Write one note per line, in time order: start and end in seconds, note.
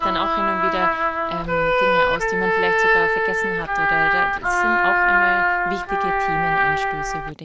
0.00 1.44 E4
1.47 2.19 B4
2.19 3.65 A4
3.66 4.39 G4
4.41 5.86 F4
5.86 7.32 G4